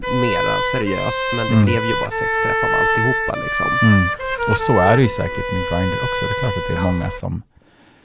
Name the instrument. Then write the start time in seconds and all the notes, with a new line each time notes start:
oboe
0.02 B4
0.85 C5
1.66 B4
2.10 A4
3.33 D5
4.18 C5
4.38 A#4
4.59 A4
5.02 B4